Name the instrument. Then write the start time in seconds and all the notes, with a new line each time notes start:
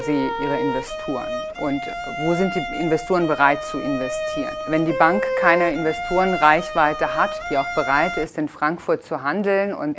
violin
0.00 A#4
0.87 D#5
1.54 F5
3.20 D#5
4.89 C5
5.74 F5
6.57 D#5
7.40 F5